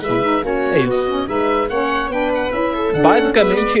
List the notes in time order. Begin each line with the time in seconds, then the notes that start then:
0.00 G#3 E4 B4 E5
0.22 D#4
0.42 A#3 C#4 F#4 C#5
0.84 B3 D#5
1.08 C#4
1.26 G#3 D#4 B4 E5
1.69 A#3 C#4 C#5 F#5
2.08 B3 D4 B4 G5
2.34 F#5
2.51 C#4 E4 E5
2.73 A4
2.93 D4 F#5
3.15 C#4
3.34 G#3 B3 B4 E5
3.55 D5